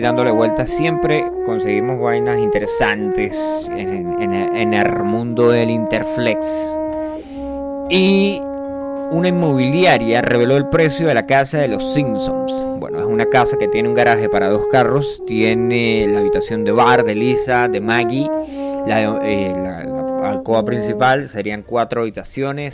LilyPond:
\new Staff \with { instrumentName = "horn" } { \time 4/4 \tempo 4 = 91 dis'4 f'4 fis'4 gis'4 | ais'8 fis'8 dis'8 f'16 fis'16 f'2 | dis'2. cis'4~ | cis'1~ |
cis'4. c'2 gis'8~ | gis'2. fis'4 | gis'4 ais'4 gis'8 fis'8 f'8 dis'8 | cis'2 c'4 gis4 | }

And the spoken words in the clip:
dándole vueltas, siempre conseguimos vainas interesantes en- en el mundo del Interflex. Y una inmobiliaria reveló el precio de la casa de los Simpsons. Bueno, es una casa que tiene un garaje para dos carros, tiene la habitación de bar de Lisa, de Maggie, la, eh, la- la alcoba principal, serían cuatro habitaciones,